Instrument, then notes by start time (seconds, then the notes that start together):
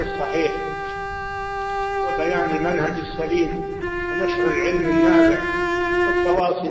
cello
0.01 G4
3.80 F4
4.84 E4
5.31 F4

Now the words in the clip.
الصحيح وبيان المنهج السليم ونشر العلم النافع والتواصي